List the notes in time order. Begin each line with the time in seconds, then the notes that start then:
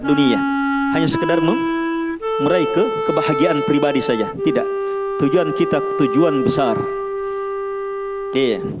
0.02 C#4
1.09 E4
2.19 A4
4.35 G4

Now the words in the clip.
dunia, hanya sekedar mem meraih ke kebahagiaan pribadi saja. Tidak. Tujuan kita tujuan besar. Iya.